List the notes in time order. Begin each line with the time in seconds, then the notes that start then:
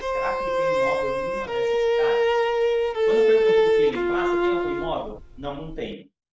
0.00 C5
1.47 A#4
2.94 A4
3.95 F4